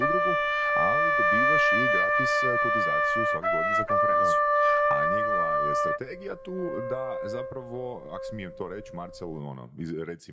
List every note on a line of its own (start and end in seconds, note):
0.00 3.41 D5
3.42 3.85 E5
3.88 6.01 D5
6.01 9.40 C5